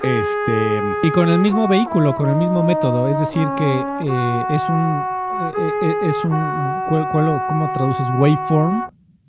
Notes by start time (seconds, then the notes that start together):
0.00 G#4
1.50 F#4
1.86 E4
2.21 D#4
3.32 C#4
4.07 F#4
5.53 G#4
6.30 F#4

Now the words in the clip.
Este... Y con el mismo vehículo, con el mismo método, es decir, que eh, es un, eh, eh, es un, ¿cómo traduces? Waveform.